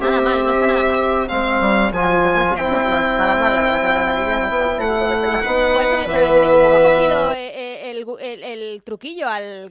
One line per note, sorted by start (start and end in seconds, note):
0.00 1.28 C4
0.00 1.28 G4
0.00 5.41 C5
0.00 1.28 E5
1.28 1.60 G#3
1.28 1.92 C4
1.28 1.91 F5
1.60 1.91 G3
1.91 2.55 F3
1.91 2.59 F4
1.91 2.56 G#5
2.56 4.48 C4
2.56 5.43 E4
2.56 4.79 G5
4.49 4.78 B3
4.78 5.42 A3
4.78 6.07 F#5
5.41 6.05 B3
5.41 6.06 D#4
5.41 7.32 B4
6.05 7.33 E3
6.05 7.34 B3
6.05 7.34 E5